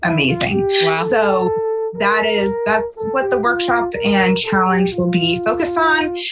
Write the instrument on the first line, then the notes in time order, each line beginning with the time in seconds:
horn
0.02 E4
0.27 F4
0.50 G4
0.97 A4
1.94 A#4
2.96 A4
3.20 G4
3.44 F4
3.93 A#4
4.44 A4
4.67 G4
4.91 F4